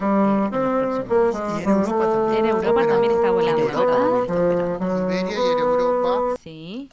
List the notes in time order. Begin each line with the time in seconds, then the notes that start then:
0.00 G3
0.50 C4
1.09 A#3
1.33 G#3
1.64 G3
1.88 A3
2.64 A#3
3.73 B3
4.27 F3
4.79 F#3
5.34 B3